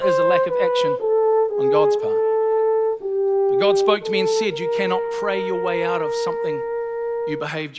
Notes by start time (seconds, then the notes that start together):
0.00 C5
0.48 B4
1.00 A4
1.49 G#4
1.98 A4
3.00 G4
4.01 A4
4.49 A#4